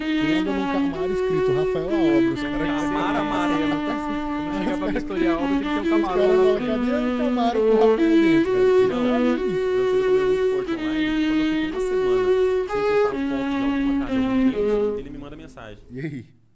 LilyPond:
\new Staff \with { instrumentName = "viola" } { \time 4/4 \tempo 4 = 128 dis'4 cis'4 fis'2 | e'4 d'2.~ | d'2. e'8 cis'8 | d'8 e'8 fis'4 b2 |
a4 e'4 fis'4 b4 | fis'2~ fis'8. e'16 dis'4~ | dis'4 fis'2 gis'4 | cis'2 c'4 gis4 | }